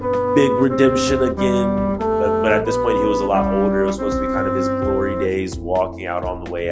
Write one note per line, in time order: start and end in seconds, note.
0.00 0.66 B3
0.68 1.34 C4
1.36 1.98 G3
1.98 2.63 A3
2.63 3.29 B3
3.32 3.96 G3
3.96 5.28 C4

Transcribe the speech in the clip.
big redemption again. But, but at this point, he was a lot older. It was supposed to be kind of his glory days, walking out on the way